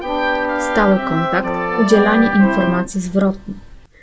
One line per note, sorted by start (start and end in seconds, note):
0.00 0.95 B3
0.00 0.97 D4
0.00 1.43 G4
0.00 0.47 G5
0.48 0.95 F5
0.95 1.42 C4
0.95 1.68 C4
0.95 1.43 E5
1.42 1.86 F3
1.42 1.90 A4
1.42 2.37 D5
1.68 1.79 B3
1.79 1.91 A3
1.86 2.33 G3
1.86 2.38 B3
1.86 2.85 G4
2.38 2.85 C3
2.38 2.86 E4
2.38 2.86 C5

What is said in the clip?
stały kontakt, udzielanie informacji zwrotnych.